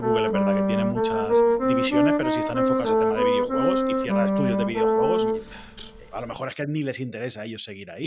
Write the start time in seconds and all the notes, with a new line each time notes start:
0.00 A3
0.31 G3
0.93 A3
1.28 A#3
1.58 C4
1.89 D4
2.20 D#4
2.53 C4
2.83 A3
3.13 B3
3.48 C4
4.07 G3
4.73 A3